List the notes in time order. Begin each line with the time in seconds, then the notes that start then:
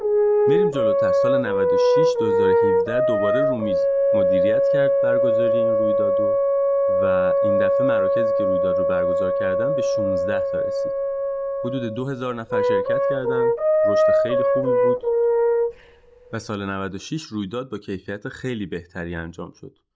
0.00 G#4
0.72 C#5
1.44 B4
2.15 A#4
2.86 D#5
3.58 C#5
12.49 B4
12.84 C#5
13.23 A#4
13.57 D#5
14.29 C#5
14.64 B4
15.03 A#4